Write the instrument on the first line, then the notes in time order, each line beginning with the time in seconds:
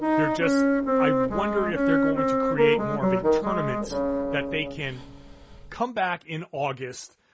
bassoon
0.00 D#4
0.39 C#4
0.85 C4
1.29 G#3
1.72 C#4
2.14 C4
2.56 A#3
2.77 G#3
3.01 F#3
3.22 D#3
3.41 G#3
3.89 C#3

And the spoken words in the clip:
They're just I wonder if they're going to create more of a tournament that they can come back in August